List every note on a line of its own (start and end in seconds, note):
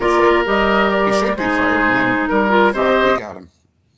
0.00 0.45 A#3
0.00 0.44 F4
0.00 1.36 A#4
0.00 0.44 D5
0.44 1.37 G3
0.44 1.35 G4
0.44 0.90 D#5
0.90 1.35 D5
1.36 2.28 G#3
1.36 2.49 D#4
1.36 2.29 G#4
1.36 2.27 C5
2.27 2.73 G3
2.27 2.72 A#4
2.27 2.73 A#4
2.49 2.71 F4
2.73 3.18 C4
2.73 3.18 G4
2.73 3.18 C5
2.73 3.18 D#5